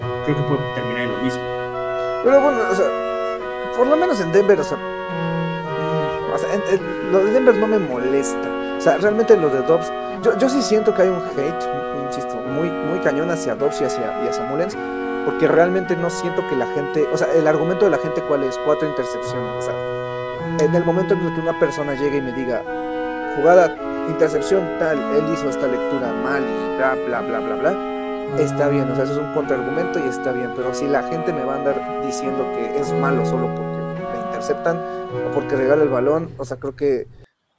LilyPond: <<
  \new Staff \with { instrumentName = "clarinet" } { \time 4/4 \tempo 4 = 53 dis''4. e''8 fis''8 e''8 dis''4 | cis''4 dis''8 cis''8 b'4 cis''4 | dis''4 e''4 dis''2 | e''4 fis''2 dis''4~ |
dis''2 gis''2 | fis''4 e''2 dis''4~ | dis''4 e''4 fis''4 dis''4~ | dis''4 cis''2 b'4 | }
  \new Staff \with { instrumentName = "violin" } { \time 4/4 b'2 cis''4 b'4 | ais'2 gis'4 fis'4~ | fis'1 | gis'4 fis'4 ais'4 b'4~ |
b'1~ | b'8 a'8 gis'4 cis''8 b'8 a'4 | gis'2 fis'2 | gis'2 fis'2 | }
  \new Staff \with { instrumentName = "clarinet" } { \time 4/4 fis'1~ | fis'4 g'4 dis'4 cis'4 | b4 ais4 b4 cis'4 | b4 cis'4 fis'2~ |
fis'2 e'2 | dis'4 e'8 dis'8 cis'2 | c'4 cis'2 b4~ | b2 ais4 dis'4 | }
  \new Staff \with { instrumentName = "double bass" } { \time 4/4 b,4 b4 ais4 b4 | fis8 e8 dis4 gis4 ais4 | gis4 fis4 b4 ais4 | gis4 ais4 fis4 b4~ |
b4 b,4 e4 e'4 | b4 cis'8 b8 a8 gis8 fis4 | gis4 cis4 ais4 b8 ais8 | gis8 fis8 e4 fis4 b,4 | }
>>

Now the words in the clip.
creo que puede terminar en lo mismo. Pero bueno, o sea, por lo menos en Denver, o sea, mm, o sea lo de Denver no me molesta. O sea, realmente lo de Dobbs, yo, yo sí siento que hay un hate, insisto, muy, muy cañón hacia Dobbs y hacia, y hacia Mullens, porque realmente no siento que la gente, o sea, el argumento de la gente, ¿cuál es? Cuatro intercepciones. O sea, en el momento en el que una persona llegue y me diga, jugada, intercepción tal, él hizo esta lectura mal y bla, bla, bla, bla, bla, está bien, o sea, eso es un contraargumento y está bien, pero si la gente me va a andar diciendo que es malo solo porque le interceptan o porque regala el balón, o sea, creo que